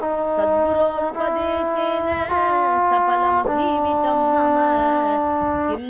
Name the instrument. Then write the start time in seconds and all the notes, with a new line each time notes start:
trombone
0.00 D#4
1.13 E4
2.29 F4
3.47 D4